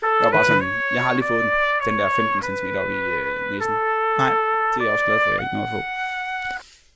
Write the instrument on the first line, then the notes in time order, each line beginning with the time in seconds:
trumpet
0.02 A4
0.31 B4
0.60 C#5
1.21 D5
1.80 C#5
2.42 B4
3.59 A4
4.79 D5
5.38 F#5